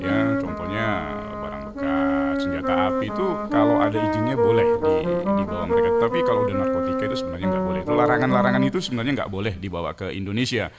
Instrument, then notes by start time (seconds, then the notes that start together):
bassoon
0.00 C#4
0.45 G#3
1.74 C#4
2.61 C4
3.07 G#3
3.48 D4
3.93 D#4
4.35 A#3
4.80 D#3
5.02 F3
5.24 G3
5.45 G#3
5.67 A#3
6.09 B3
6.50 C4
7.41 F#3
7.84 D3
8.27 G3